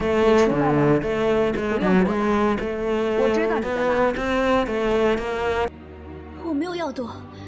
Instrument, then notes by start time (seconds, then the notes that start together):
cello
0.00 A3
0.50 D3
1.02 A3
1.55 G#3
1.81 F#3
2.06 G#3
2.60 A3
3.63 B3
4.16 C4
4.67 A3
5.18 A#3